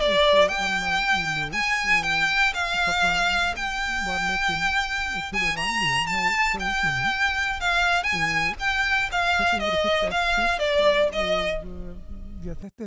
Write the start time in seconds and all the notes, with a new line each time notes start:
0.00 D5
0.48 G5
1.52 G#5
2.03 G5
2.53 F5
3.56 G5
5.32 G#5
5.56 A#5
6.06 A5
6.59 G5
7.60 F5
8.03 G#5
8.59 G5
9.11 F5
9.59 D#5
10.10 F5
10.59 D5
11.12 D#5